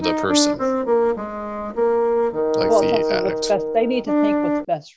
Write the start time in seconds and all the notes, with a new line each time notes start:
0.00 D#4
0.27 D4
0.58 C4
0.85 A#3
1.16 G#3
1.75 A#3
2.32 D#3
4.05 D4